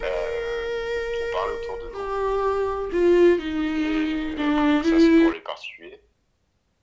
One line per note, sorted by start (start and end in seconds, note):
0.00 1.93 A#4
1.93 2.90 G4
2.92 3.38 F4
3.38 4.35 D#4
4.37 4.83 D4
4.83 5.31 E4